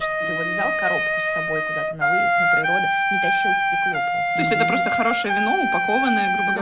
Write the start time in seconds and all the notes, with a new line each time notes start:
0.00 D#5
2.00 F5
2.63 G5
3.94 F5
5.27 G5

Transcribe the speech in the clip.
чтобы ты вот взял коробку с собой куда-то на выезд, на природу, не тащил стекло просто. То есть это просто хорошее вино, упакованное, грубо да.